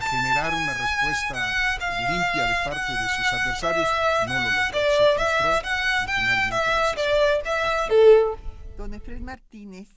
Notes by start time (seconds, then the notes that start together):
0.00 A5
0.43 G#5
1.33 F#5
1.80 F5
2.70 F#5
3.62 E5
4.27 F#5
4.72 D5
5.18 E5
5.63 F#5
6.07 G5
6.50 E5
6.96 D5
7.45 E5
7.89 A4